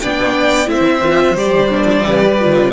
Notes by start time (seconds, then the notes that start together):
0.00 B3 D4 D5 G5
0.65 C4 E4 E5
0.72 C5
1.03 F4
1.35 G3 G4 D5
1.69 D4
2.03 G4 B4
2.40 F4